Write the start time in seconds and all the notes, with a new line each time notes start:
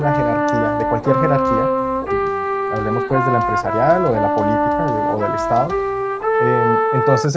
0.00 D4
1.04 C4
2.06 G4
3.12 F4
3.65 E4
4.14 D4
5.19 E4
5.69 G4
6.22 A4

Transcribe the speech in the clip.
la jerarquía, de cualquier jerarquía, hablemos pues de la empresarial o de la política o del Estado, eh, entonces